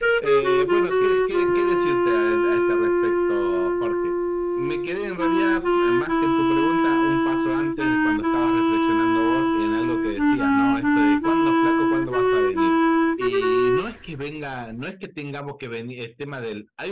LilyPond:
\new Staff \with { instrumentName = "clarinet" } { \time 4/4 \tempo 4 = 139 ais'8 gis'8 fis'8 f'8 fis'4 f'4~ | f'1~ | f'1 | e'4 f'4 e'2~ |
e'2 dis'4 e'4~ | e'2.~ e'8 d'8 | cis'4 d'4 e'2 | fis'4 e'4. fis'16 g'16 fis'4 | }